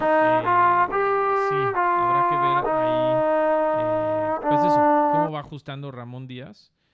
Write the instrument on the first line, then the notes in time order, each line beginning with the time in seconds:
trombone
0.00 D#4
0.44 F4
0.91 G4
1.74 F4
2.64 D#4
4.42 D4